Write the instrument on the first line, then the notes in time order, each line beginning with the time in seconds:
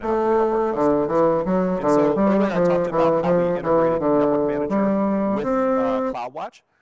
bassoon
0.02 A3
0.74 D3
1.07 E3
1.45 F#3
1.81 D3
2.15 G3
2.53 F3
2.90 E3
3.22 F3
3.62 E3
3.99 D3
4.69 G3
5.42 C4